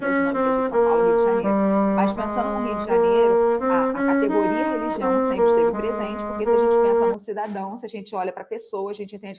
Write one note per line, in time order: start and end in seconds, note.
0.00 0.33 C#4
0.33 0.69 C4
0.72 1.42 A#3
1.42 2.13 G3
2.16 2.87 G#3
2.88 3.59 A#3
3.59 3.94 C4
3.94 4.28 C#4
4.28 4.99 D#4
5.00 5.36 C4
5.36 5.71 A#3
5.71 6.43 G#3
6.44 7.14 A#3